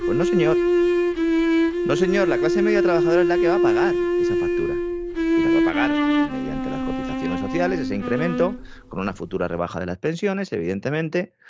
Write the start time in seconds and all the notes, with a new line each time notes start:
0.00 F4
1.16 E4
1.72 F4
5.15 E4
5.72 D4
6.28 C4
8.00 B3